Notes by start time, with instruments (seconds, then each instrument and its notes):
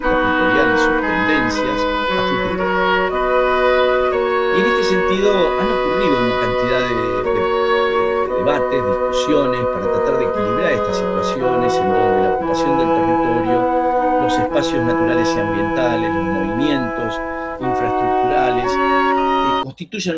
0.00 bassoon B3, clarinet D#4, oboe F#4, flute B4
0.53 bassoon A#3
1.02 bassoon G#3, oboe G#4
1.54 oboe B4
2.07 bassoon F#3, clarinet F#4, flute C#5
2.58 oboe A#4
3.09 bassoon B3, oboe B4, flute D#5
4.11 bassoon A#3, oboe C#5, flute C#5
5.16 bassoon B3, oboe B4, flute D#5
7.22 bassoon A#3, flute C#5, oboe C#5
8.26 bassoon B3, oboe B4, flute D#5
9.82 bassoon A#3
10.33 bassoon G#3, clarinet G#4
10.86 bassoon F#3
11.37 bassoon E3, clarinet F#4, flute F#5
11.86 bassoon D#3
12.38 bassoon E3, clarinet E4, flute G#5
13.44 bassoon B3, flute F#5
13.96 clarinet D#4
14.48 bassoon E3, clarinet E4, flute G#5
16.56 bassoon E4
17.59 bassoon D#4, clarinet F#4, flute F#5
18.62 bassoon C#4, oboe C#5, flute A#5
19.16 oboe D#5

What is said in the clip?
territorial y sus tendencias a futuro. Y en este sentido han ocurrido una cantidad de, debates, discusiones para tratar de equilibrar estas situaciones en donde la ocupación del territorio, los espacios naturales y ambientales, los movimientos infraestructurales, eh, constituyen